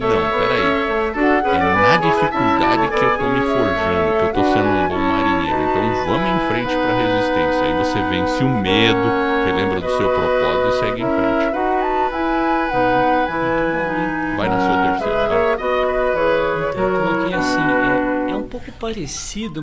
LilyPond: <<
  \new Staff \with { instrumentName = "flute" } { \time 4/4 \tempo 4 = 104 e''2 fis''4 gis''4 | a''4 gis''4 e''4. fis''8 | gis''8 a''2 gis''4 fis''8~ | fis''1~ |
fis''4 dis''2 e''4 | fis''8 a''8 gis''4 fis''4 gis''4~ | gis''4 fis''4 e''4 dis''4 | cis''2 b'2 | }
  \new Staff \with { instrumentName = "oboe" } { \time 4/4 cis''2 a'8 b'16 d''8. cis''16 b'16 | e''8 d''16 cis''16 d''8 cis''2 b'8~ | b'8 cis''4 b'2~ b'8~ | b'2. cis''4~ |
cis''4 b'2 ais'4 | b'1~ | b'4 ais'4 b'8 cis''8 dis''8 b'8~ | b'4 ais'4 fis'2 | }
  \new Staff \with { instrumentName = "clarinet" } { \time 4/4 a'2 fis'8 gis'16 a'16 b'8 gis'8 | e'4 a'8 gis'4 a'4 fis'8~ | fis'8 e'4 fis'4 e'4 dis'8~ | dis'2. cis'4~ |
cis'4 fis'2 e'4 | fis'4 e'4 dis'4 e'4 | dis'4 cis'4 gis'4 fis'4 | gis'4 fis'8 e'8 d'2 | }
  \new Staff \with { instrumentName = "bassoon" } { \time 4/4 a8 b8 cis'8 a8 d'8 cis'8 b8 e'8 | cis'8 fis'16 a16 b8 cis'4 a4 d'8~ | d'8 cis'4 dis'4 e'4 b8~ | b2. ais4~ |
ais4 b2 cis'4 | dis'4 e'4 b4 e4~ | e4 fis4 gis8 ais8 b4 | e4 fis4 b,2 | }
>>